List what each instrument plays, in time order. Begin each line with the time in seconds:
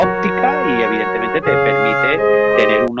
0.00 tuba F#3, trombone F#4, horn A#4, trumpet C#5
1.42 tuba C#3, trombone G#4, horn C#5, trumpet F5
2.16 tuba G#3, horn C5, trumpet D#5
2.53 trombone G4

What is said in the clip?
óptica y evidentemente te permite tener un